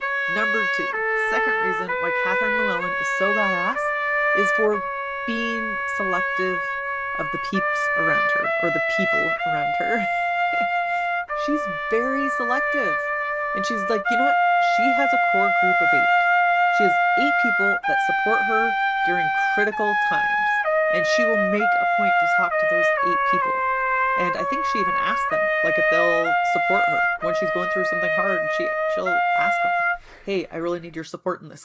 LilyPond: \new Staff \with { instrumentName = "trumpet" } { \time 4/4 \tempo 4 = 64 cis''4 a'4 b'4 cis''4 | d''4 cis''2. | d''4 e''4 f''2 | d''2. f''4~ |
f''2. g''4~ | g''4 gis''4 dis''4 f''4 | dis''8 cis''8 c''4 cis''4 dis''4 | f''4 dis''2 f''4 | }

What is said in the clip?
number two, second reason why Catherine Llewellyn is so badass is for being selective of the peeps around her or the people around her. she's very selective. And she's like, you know what? She has a core group of eight. She has eight people that support her during critical times, and she will make a point to talk to those eight people. And I think she even asked them, like, if they'll support her when she's going through something hard. She she'll ask them, "Hey, I really need your support in this.